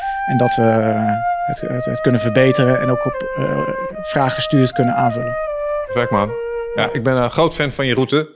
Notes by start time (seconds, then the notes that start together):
0.00 G5
0.79 F5
1.57 D#5
2.35 D5
3.13 C5
3.92 D#5
4.72 F5
5.09 D#5
5.47 D5
5.87 C5
6.26 A#4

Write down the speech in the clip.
En dat we het, het, het kunnen verbeteren en ook op uh, vraag gestuurd kunnen aanvullen. Perfect man. Ja, ik ben een groot fan van je route.